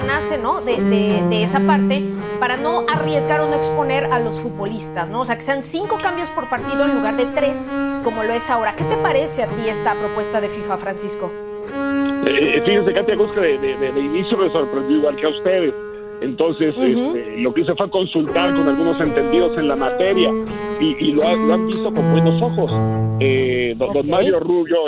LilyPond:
\new Staff \with { instrumentName = "double bass" } { \time 4/4 \tempo 4 = 82 gis4 g8 f8 g4 gis8 ais8 | dis1 | dis'4 cis'4 c'8 cis'8 dis'4 | dis4 gis2. |
cis'4 ais4 gis2~ | gis1~ | gis4 cis'4 ais4 b8 a8 | gis4 a4 e4 a,4 | }